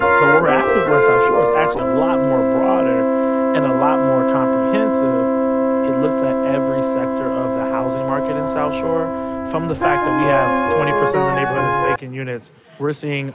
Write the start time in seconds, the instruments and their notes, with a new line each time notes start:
0.00 tuba C#4, trombone F4, horn A#4, trumpet F5
0.41 tuba C4, trombone G4, horn C5, trumpet E5
0.66 tuba A#3
0.86 tuba A3, trombone F4, trumpet F5
1.32 tuba A#3, horn D5, trumpet G5
1.77 tuba C4, trombone E4, horn C5
9.80 tuba F4, trombone F4, trumpet G#5
10.01 tuba D#4
10.18 tuba C#4, horn C#5
10.44 tuba C4
10.67 tuba A#3
10.89 tuba G#3
11.11 tuba F#3, trombone F#4, trumpet A#5
11.34 trumpet G#5
11.55 tuba C#3, trombone F4
11.78 horn B4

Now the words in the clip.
But what we're asking for in South Shore is actually a lot more broader and a lot more comprehensive. It looks at every sector of the housing market in South Shore from the fact that we have 20% of the neighborhood as vacant units, we're seeing